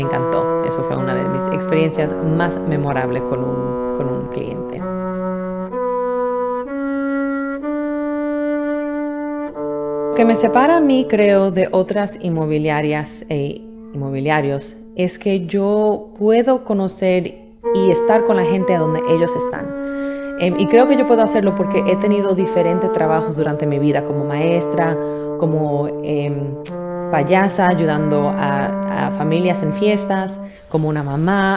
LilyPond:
\new Staff \with { instrumentName = "bassoon" } { \time 4/4 \tempo 4 = 63 e4 fis4 fis,4 b,4~ | b,4 fis4 b4 cis'4 | d'2 d2 | a1~ |
a2~ a8 ais4 b8~ | b8 cis'4 d'4 g4 a8~ | a8 d2.~ d8 | f4 g2. | }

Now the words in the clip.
encantó. Eso fue una de mis experiencias más memorables con un, con un cliente. Lo que me separa a mí, creo, de otras inmobiliarias e inmobiliarios es que yo puedo conocer y estar con la gente a donde ellos están. Em, y creo que yo puedo hacerlo porque he tenido diferentes trabajos durante mi vida como maestra, como em, payasa, ayudando a, familias en fiestas, como una mamá,